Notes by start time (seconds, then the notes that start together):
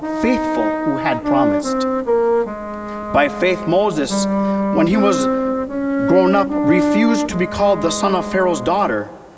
0.00 D#4
1.22 D4
1.63 C4
2.05 A#3
2.44 G#3
4.08 G3
4.89 C4
5.67 C#4
6.48 D4
7.29 G#3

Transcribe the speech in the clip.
faithful who had promised. By faith, Moses, when he was grown up, refused to be called the son of Pharaoh's daughter,